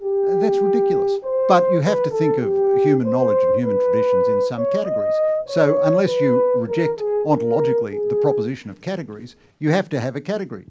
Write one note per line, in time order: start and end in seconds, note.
0.00 1.21 G4
1.22 1.83 C5
1.84 2.10 B4
2.10 2.41 A4
2.41 3.01 G4
3.03 3.62 C5
3.62 4.53 B4
4.55 4.83 C#5
4.83 5.44 D#5
5.46 6.05 C#5
6.05 6.65 B4
6.67 6.97 A#4
6.97 7.28 G#4
7.28 7.88 A#4
7.89 8.50 G#4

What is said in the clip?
Uh, that's ridiculous. But you have to think of human knowledge and human traditions in some categories. So unless you reject ontologically the proposition of categories, you have to have a category.